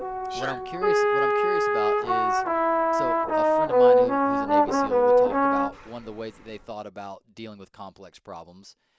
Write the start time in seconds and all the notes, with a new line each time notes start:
0.00 F#4
0.81 G#4
2.06 F#4
2.46 E4
3.28 D#4
3.69 B3
4.07 C#4
4.47 D4
4.70 C#4
4.89 B3
5.30 C#4